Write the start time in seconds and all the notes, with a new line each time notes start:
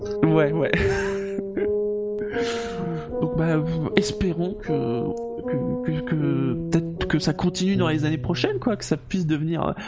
0.00 G#3
0.78 G3
1.55 G#3
2.32 A#3
3.10 B3
3.89 G#3
4.66 A#3
5.43 B3
6.18 E3
6.96 F#3
7.74 B2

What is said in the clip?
Ouais, ouais. Donc bah espérons que que, que, que- peut-être que ça continue dans les années prochaines quoi, que ça puisse devenir.